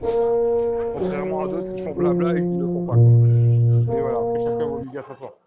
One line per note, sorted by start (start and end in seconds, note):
0.02 0.98 A#3
0.98 1.95 F#3
1.96 2.90 F3
2.90 3.87 A#2
3.87 4.83 A#3